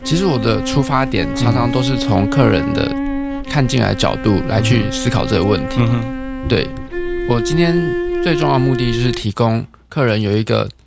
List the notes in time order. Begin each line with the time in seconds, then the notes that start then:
0.00 C4
1.14 C#4
3.44 C4
6.91 F4